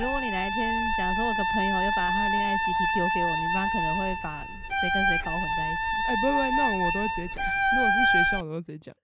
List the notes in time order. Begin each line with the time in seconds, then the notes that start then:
0.00 A5
4.69 G5
5.24 A5
7.37 G5